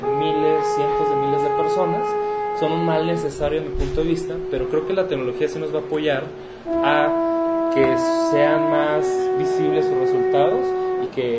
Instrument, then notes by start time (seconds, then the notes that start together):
horn
0.02 G#4
3.32 F#4
6.65 E4
8.88 F#4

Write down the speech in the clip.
miles, cientos de miles de personas, son un mal necesario en mi punto de vista, pero creo que la tecnología sí nos va a apoyar a que sean más visibles sus resultados y que